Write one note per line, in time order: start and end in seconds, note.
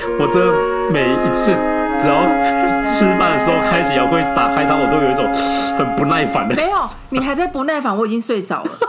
0.00 0.95 A#3
0.00 0.46 F4
0.00 0.94 A#4
0.00 0.94 C#5
0.46 0.93 F#4
0.94 1.87 C4
0.94 1.44 F4
0.94 6.56 G#4
0.94 1.88 D#5
1.44 2.36 D#4
1.87 2.80 C#4
1.87 2.82 F5
2.36 3.28 C#4
2.82 3.76 G#3
2.82 3.76 D#5
3.28 3.75 C4
3.75 6.59 C#3
3.75 6.56 C#4
3.75 6.57 F5